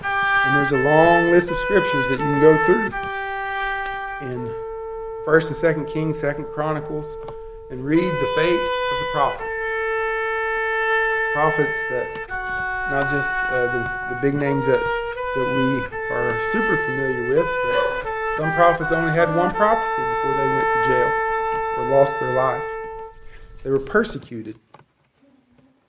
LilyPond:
\new Staff \with { instrumentName = "oboe" } { \time 4/4 \tempo 4 = 83 g'4 a'4 b'4 a'4 | g'2 a'2~ | a'2. b'4~ | b'4 a'2.~ |
a'4 fis'2. | ais'4 b'4 a'2 | b'4 a'8 g'8 fis'8 d'8 a'4~ | a'1 | }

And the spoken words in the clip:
And there's a long list of scriptures that you can go through in 1st and 2nd Kings, 2nd Chronicles, and read the fate of the prophets. Prophets that, not just uh, the, the big names that, that we are super familiar with, but some prophets only had one prophecy before they went to jail or lost their life. They were persecuted.